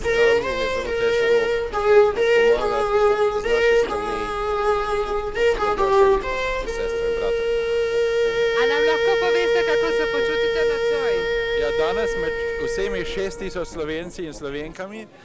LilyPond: \new Staff \with { instrumentName = "viola" } { \time 4/4 \tempo 4 = 140 ais'4 c''4 ais'2 | gis'4 ais'4 gis'2 | ais'4 gis'2.~ | gis'8 ais'8 gis'8 g'4 c''4 ais'8~ |
ais'1~ | ais'1~ | ais'1~ | ais'1 | }